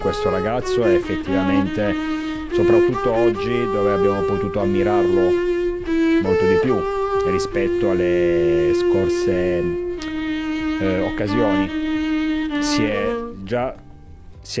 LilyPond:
\new Staff \with { instrumentName = "viola" } { \time 4/4 \tempo 4 = 144 gis'4. fis'8 f'8 dis'8 cis'4 | dis'2 f'4 g'8 f'8 | g'2. f'4~ | f'2 e'4 a'4 |
g'2 f'2~ | f'1 | dis'2. d'4 | dis'2 d'4 ais4 | }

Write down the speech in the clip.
questo ragazzo e effettivamente, soprattutto oggi, dove abbiamo potuto ammirarlo molto di più rispetto alle scorse eh, occasioni, si è già si